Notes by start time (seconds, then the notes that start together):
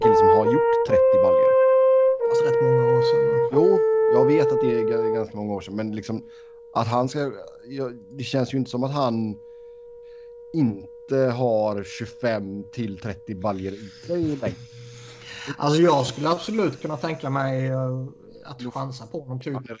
0.01 A4
0.43 A#4
0.88 C5
2.20 A#4
3.53 A4
5.29 A#4